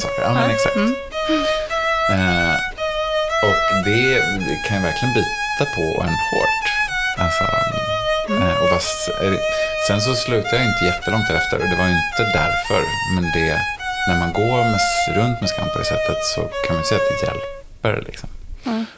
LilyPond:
\new Staff \with { instrumentName = "violin" } { \time 4/4 \tempo 4 = 109 cis''2 dis''4 e''4 | fis''4 dis''4 e''4 fis''4 | gis''2. a''4 | gis''8 fis''8 e''4 dis''4 cis''4 |
dis''2. f''4 | fis''4 gis''4 f''4 ais''4 | gis''4 fis''4 f''2 | dis''2 cis''2 | }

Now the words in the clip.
saker. Ja, men exakt. Mm. Eh, och det, det, kan ju verkligen bita på en hårt. Alltså, mm. eh, och var, eh, sen så slutade jag inte jättelångt därefter och det var ju inte därför. Men det, när man går med, runt med skam på det sättet så kan man säga att det hjälper. Liksom. Mm.